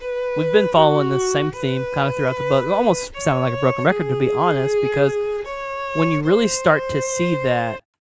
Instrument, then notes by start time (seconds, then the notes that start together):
violin
0.00 B4
0.76 F#4
1.52 B4
3.13 C#5
3.88 G#4
5.44 C#5
6.23 C5